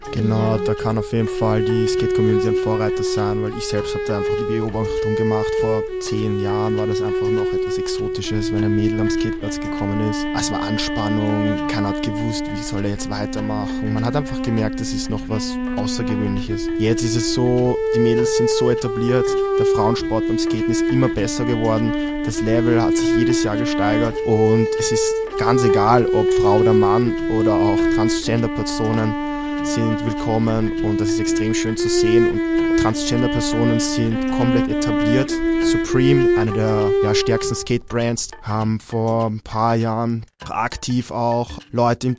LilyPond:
\new Staff \with { instrumentName = "viola" } { \time 4/4 \tempo 4 = 51 gis'4 fis'2 gis'4 | a'4 fis'2 e'4 | d'2. c'4~ | c'4 b4 e'4 a'4 |
g'4 e'4 d'4 e'4 | d'8 a'4 g'8 fis'4 e'4 | d'2 e'4 f'8 e'8 | d'4 c'8 d'8 e'8 f'8 g'4 | }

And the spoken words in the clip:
Genau, da kann auf jeden Fall die Skate-Community ein Vorreiter sein, weil ich selbst habe da einfach die Beobachtung gemacht vor zehn zehn Jahren war das einfach noch etwas Exotisches, wenn ein Mädel am Skateplatz gekommen ist. Es war Anspannung, keiner hat gewusst, wie soll er jetzt weitermachen. Man hat einfach gemerkt, das ist noch was Außergewöhnliches. Jetzt ist es so, die Mädels sind so etabliert, der Frauensport beim Skaten ist immer besser geworden, das Level hat sich jedes Jahr gesteigert und es ist ganz egal, ob Frau oder Mann oder auch Transgender-Personen sind willkommen und das ist extrem schön zu sehen. Und Transgender-Personen sind komplett etabliert. Supreme, eine der ja, stärksten Skate-Brands, haben vor ein paar Jahren aktiv auch Leute im